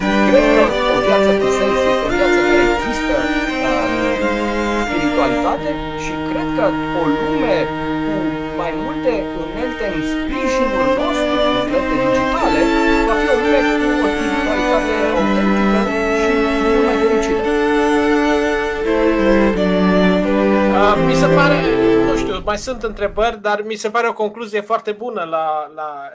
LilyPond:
<<
  \new Staff \with { instrumentName = "violin" } { \time 4/4 \tempo 4 = 86 g''4 d''4 dis''4 f''4 | g''2 f''2 | g''1~ | g''1~ |
g''4.~ g''16 a''4 fis''8 g''8 fis''16~ | fis''4.~ fis''16 e''2~ e''16~ | e''4 fis''2 c''4 | d''4 b'4 c''4 a'4 | }
  \new Staff \with { instrumentName = "violin" } { \time 4/4 b'8 c''8 d''8 b'16 d''16 c''4 ais'4~ | ais'4 c''2 ais'4~ | ais'1~ | ais'2~ ais'8. c''4 d''16~ |
d''8. c''4 a'2~ a'16~ | a'8. b'2 a'4~ a'16~ | a'1~ | a'4 g'2. | }
  \new Staff \with { instrumentName = "viola" } { \time 4/4 d'4 g'2 f'4 | dis'2. d'4 | dis'1~ | dis'2.~ dis'8. d'16~ |
d'8. dis'4 e'4 d'4~ d'16~ | d'2~ d'8. cis'4~ cis'16~ | cis'4 d'2 e'4 | d'2 c'8 d'8 e'4 | }
  \new Staff \with { instrumentName = "cello" } { \time 4/4 g8 a8 b8 g8 c'4 d'4 | dis'8 d'8 c'8 ais8 gis4 ais4 | dis1~ | dis4.~ dis16 dis'4 c'4 b16~ |
b8. c'4 cis'4 d'4~ d'16~ | d'16 cis'8 b8 a8 g4 a4~ a16~ | a4 d'2 a8 g8 | fis4 g4 e4 c4 | }
>>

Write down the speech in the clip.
cred că o viață cu sens este o viață în care există um, spiritualitate și cred că o lume cu mai multe unelte în sprijinul nostru, unelte digitale, va fi o lume cu o spiritualitate autentică și mult mai fericită. Mi se pare, nu știu, mai sunt întrebări, dar mi se pare o concluzie foarte bună la, la,